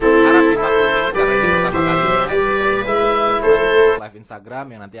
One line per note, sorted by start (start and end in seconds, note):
0.00 1.13 A3
0.00 0.55 C4
0.00 0.56 E4
0.00 0.58 A4
0.55 1.12 E4
0.55 1.13 A4
0.55 1.13 C5
1.13 1.42 G3
1.13 2.85 G4
1.13 1.71 B4
1.13 1.71 D5
1.42 1.70 F3
1.72 2.01 E3
1.72 2.27 C5
1.72 2.27 E5
2.02 2.29 F#3
2.27 2.85 G3
2.27 3.41 B4
2.27 2.85 D5
2.85 3.42 G#3
2.85 3.99 E4
2.85 3.42 E5
3.42 3.99 A3
3.42 3.99 A4
3.42 3.99 C5